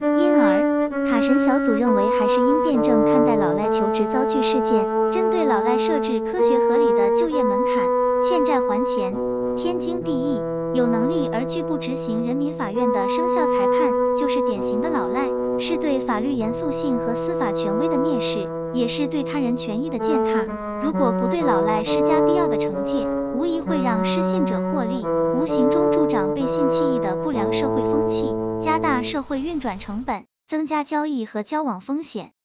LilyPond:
\new Staff \with { instrumentName = "bassoon" } { \time 4/4 \tempo 4 = 66 d'4 cis'4 b4 d4 | a2. ais4 | b2 b,4 e4~ | e2 b2 |
b,2 e2~ | e2 a8 gis8 fis8 e8 | d4 cis4 fis4. e8 | d4 e4 a,2 | }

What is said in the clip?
因而，卡神小组认为，还是应辩证看待老赖求职遭拒事件，针对老赖设置科学合理的就业门槛，欠债还钱，天经地义。有能力而拒不执行人民法院的生效裁判，就是典型的老赖，是对法律严肃性和司法权威的蔑视，也是对他人权益的践踏。如果不对老赖施加必要的惩戒，无疑会让失信者获利，无形中助长背信弃义的不良社会风气，加大社会运转成本，增加交易和交往风险。